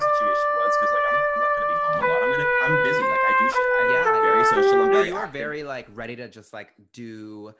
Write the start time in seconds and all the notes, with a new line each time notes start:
0.00 D5
2.01 B4
3.00 C5
3.54 B4
4.05 A4
4.56 G4